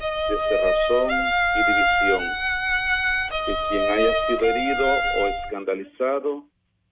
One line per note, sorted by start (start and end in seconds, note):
0.00 1.09 D#5
1.09 2.19 F5
2.19 3.30 F#5
3.30 4.41 D#5
4.42 5.52 F5